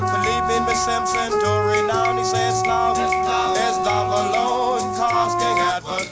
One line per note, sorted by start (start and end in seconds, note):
0.00 1.28 F#4
1.29 1.92 G#4
1.92 5.10 F#4
5.10 5.74 F4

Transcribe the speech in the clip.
Believe me, Miss Simpson to renown. He says love, it's love, it's love alone. Cause King Edward